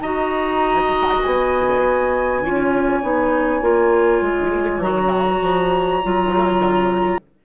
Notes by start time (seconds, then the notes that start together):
0.00 D#4 F#4 D#5 A#5
1.22 B3 G#5
2.42 C#4 F4 C#5
3.02 B3 D#4
3.61 A#3 F4
4.21 G#3
4.80 F#3 F#4 A#5
5.41 F3
6.03 F#3 F4